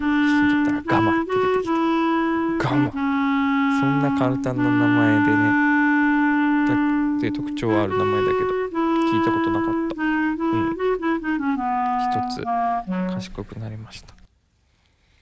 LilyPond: \new Staff \with { instrumentName = "clarinet" } { \time 4/4 \tempo 4 = 145 d'2 e'4 fis'4 | e'2~ e'8 d'8 cis'4~ | cis'2. d'4~ | d'1~ |
d'2~ d'8 e'8 fis'4~ | fis'4 e'2. | dis'4 e'4 fis'8 e'8 dis'8 cis'8 | b2 ais4 fis4 | }